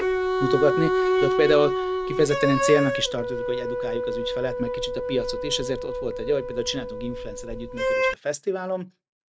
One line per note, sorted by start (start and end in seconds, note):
0.00 2.28 F#4
2.29 3.04 C#5
3.04 7.77 B4
7.77 8.14 C5